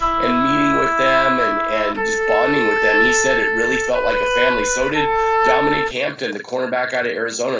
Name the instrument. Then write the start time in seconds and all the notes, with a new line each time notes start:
oboe
0.00 E4
1.96 A4
3.93 B4
4.94 A4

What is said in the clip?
and meeting with them and, and just bonding with them. He said it really felt like a family. So did Dominique Hampton, the cornerback out of Arizona.